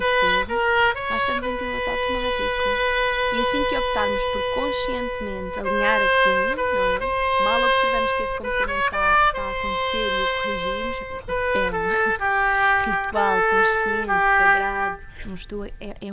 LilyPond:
\new Staff \with { instrumentName = "oboe" } { \time 4/4 \tempo 4 = 128 b'4 ais'4 cis''4 b'4~ | b'1~ | b'1 | c''2 b'4 c''4~ |
c''2 b'8 cis''8 d''4 | c''1 | b'4 a'4 g'2 | a'2 g'2 | }